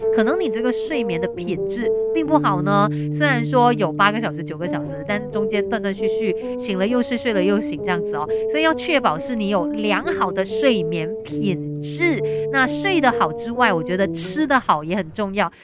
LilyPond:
\new Staff \with { instrumentName = "tuba" } { \time 4/4 \tempo 4 = 133 a2 ais4 f8 g8 | a4 d2.~ | d2~ d16 d'8 cis'8 b8 a16~ | a16 g4 a4 b4 cis'8.~ |
cis'16 d'4 gis4 a4 b8.~ | b16 cis'4 d'4 g4 a8.~ | a4 d2 a4 | d'4 ais4 b4 e8 fis8 | }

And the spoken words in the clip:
可能你这个睡眠的品质。并不好呢。虽然说有八个小时、九个小时，但是中间断断续续，醒了又睡，睡了又醒这样子哦。所以要确保是你有良好的睡眠品质。那睡得好之外，我觉得吃得好也很重要。